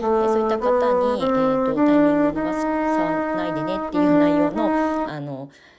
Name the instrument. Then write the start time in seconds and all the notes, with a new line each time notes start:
bassoon
0.00 A3
0.59 B3
1.18 C4
1.74 D4
2.34 D#4
3.92 D4
4.54 D#4